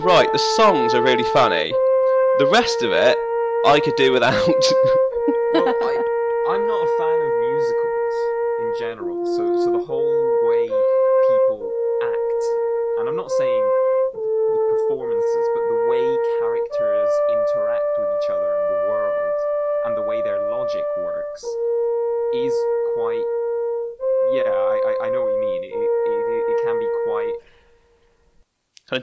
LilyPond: \new Staff \with { instrumentName = "horn" } { \time 4/4 \tempo 4 = 70 a'2 c''4 ais'4~ | ais'4 c''4 ais'2~ | ais'2~ ais'8 f'4 ais'8~ | ais'8 c''4 ais'2 c''8~ |
c''8 a'4 ais'2 d''8~ | d''1~ | d''4 ais'2. | c''2 ais'2 | }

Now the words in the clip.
right. The songs are really funny. The rest of it, I could do without. well, I I'm not a fan of musicals in general. So so the whole way people act, and I'm not saying the performances, but the way characters interact with each other in the world and the way their logic works is quite. Yeah, I, I, know what you mean. It, it it can be quite kind